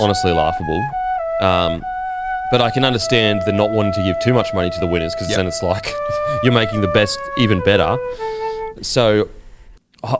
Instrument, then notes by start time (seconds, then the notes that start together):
flute
0.00 F#5
0.60 G#5
0.90 F#5
1.18 E5
1.80 F#5
2.96 E5
5.86 D5
6.44 E5
6.72 D5
7.00 C#5
7.57 B4
8.18 A4